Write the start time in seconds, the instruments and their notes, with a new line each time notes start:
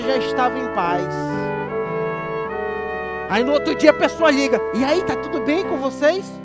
0.00 tuba A3, trombone C#4, horn E4, trumpet A4
0.83 tuba D3, trombone D4, horn F#4
1.28 horn G#4, trumpet B4
1.67 tuba A3, trombone E4, horn A4, trumpet C#5
2.48 tuba G#3, trombone F#4, trumpet D#5
2.90 tuba F#3
3.32 tuba G#3, trombone E4, horn B4, trumpet E5
4.17 tuba A3, horn A4, trumpet C#5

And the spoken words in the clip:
já estava em paz. Aí no outro dia a pessoa liga: E aí, tá tudo bem com vocês?